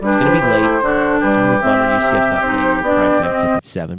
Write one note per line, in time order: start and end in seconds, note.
0.00 0.20 G3
0.00 0.41 D4
0.00 0.84 G4
0.00 0.39 B4
0.23 0.40 F3
0.39 0.60 E3
0.39 0.81 E4
0.39 1.19 C5
0.61 0.81 A3
0.81 1.22 D3
0.81 1.61 D4
0.81 1.19 F#4
1.19 1.61 G3
1.19 3.59 G4
1.19 1.61 B4
1.61 2.00 C4
1.61 2.42 C4
1.61 2.41 E5
2.00 2.40 C3
2.40 2.80 C4
2.40 2.83 D#4
2.40 2.81 C5
2.81 3.20 B3
2.81 3.23 D4
2.81 3.23 D5
3.20 3.59 C4
3.20 3.59 D#5